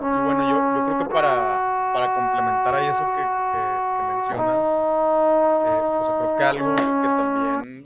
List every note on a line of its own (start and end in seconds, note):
0.00 1.09 C#4
1.10 4.36 F#4
4.36 6.55 D#4
6.55 7.64 C#4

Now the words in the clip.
y bueno, yo, yo creo que para, para complementar ahí eso que, que, mencionas, eh, o sea, creo que algo que también